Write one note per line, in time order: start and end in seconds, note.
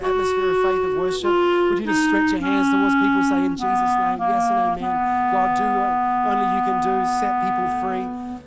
0.01 1.21 F#4
1.21 1.81 F4
1.84 2.39 D#4
2.39 3.58 C#4
3.58 4.17 B3
4.17 4.77 A#3
4.79 8.39 B3